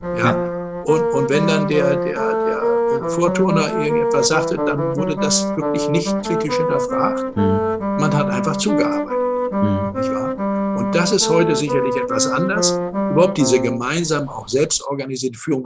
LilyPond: \new Staff \with { instrumentName = "bassoon" } { \time 4/4 \tempo 4 = 139 f2 ais4 g4 | f4 a4 ais4 e8 fis8 | g8 a8 ais4 e8 d8 e8 fis8 | g4 d4 g8 a8 b4 |
c'4 a4 g2 | d'4 b4 g4 c'4 | g2 a4 b4 | c'4 f4 g4 c4 | }